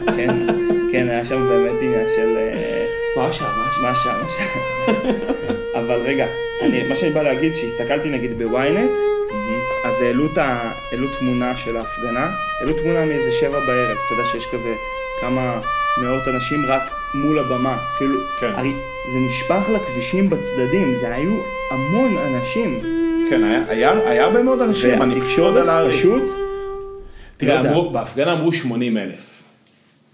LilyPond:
\new Staff \with { instrumentName = "viola" } { \time 4/4 \tempo 4 = 71 f'4. g'8 a'4 ais'4 | d''4 c''4 ais'2~ | ais'2 gis'4 c''4 | cis''2 dis''4 ais'4 |
dis''8 cis''8 c''4. d''8 e''4 | d''2 c''2 | b'4 c''2 e'4 | a'4 g'2. | }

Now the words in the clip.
כן, כן, היה שם באמת עניין של... אה, מה השעה? מה השעה? מה שם, מה שם. אבל רגע, אני, מה שאני בא להגיד, שהסתכלתי נגיד בוויינט, אז העלו, ה, העלו תמונה של ההפגנה, העלו תמונה מאיזה שבע בערב, אתה יודע שיש כזה כמה מאות אנשים רק מול הבמה, אפילו, כן. הרי זה נשפך לכבישים בצדדים, זה היו המון אנשים, כן, היה- היה היה הרבה מאוד אנשים, אני פשוט לא יודע והתקשורת להעריך. פשוט, לא תראה, יודע. אמרו- בהפגנה אמרו 80 אלף.